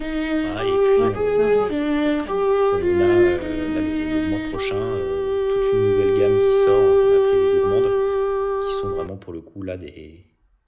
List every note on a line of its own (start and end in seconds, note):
0.00 0.55 D#4
0.57 1.14 G4
1.14 1.69 G#4
1.69 2.26 D4
2.27 2.81 G4
2.81 3.38 F4
3.41 4.54 D#4
4.54 9.07 G4